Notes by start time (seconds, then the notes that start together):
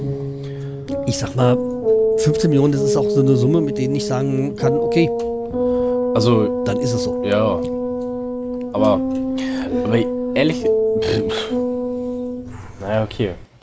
0.00 C#3
0.88 C#4
1.38 B3
1.82 A3
2.74 G#3
4.59 A#3
5.52 B3
8.75 C4
9.71 B3
10.61 A3
11.50 B3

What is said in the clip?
ich sag mal, 15 Millionen, das ist auch so eine Summe, mit denen ich sagen kann, okay, Also, dann ist es so. ja. Aber, aber ehrlich, naja, okay.